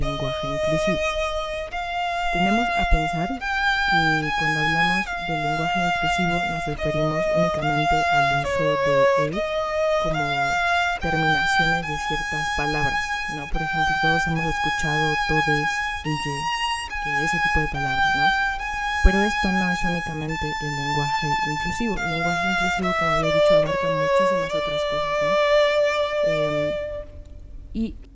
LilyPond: \new Staff \with { instrumentName = "violin" } { \time 4/4 \tempo 4 = 71 dis''2 f''2 | g''4 gis''4 f''2 | dis''4 f''4 cis''4 dis''4 | f''4 g''4 gis''2 |
g''4 gis''2 ais''4 | gis''4 g''4 gis''2 | a''2 f''4 e''8 d''8 | cis''4 d''2. | }